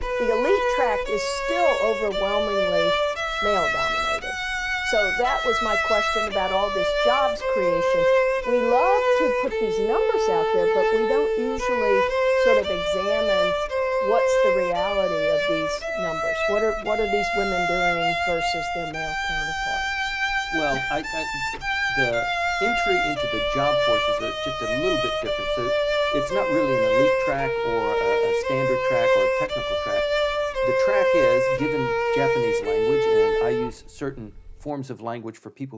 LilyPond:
\new Staff \with { instrumentName = "violin" } { \time 4/4 \tempo 4 = 57 b'4 cis''4 d''4 e''4 | fis''4 e''4 d''4 c''4 | b'4 a'2 b'8 c''8 | d''4 c''4 d''4 e''4 |
f''2 g''2 | a''8 g''8 f''4 d''4 dis''4 | d''4 c''4 ais'4 c''4 | d''4 c''4 ais'4 a'4 | }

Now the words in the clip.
the elite track is still overwhelmingly male dominated. So that was my question about all this jobs creation. We love to put these numbers out there, but we don't usually sort of examine what's the reality of these numbers. What are what are these women doing versus their male counterparts? Well, I, I, the entry into the job force is a, just a little bit different. So it's not really an elite track or a, a standard track or a technical track. The track is given Japanese language, and I use certain forms of language for people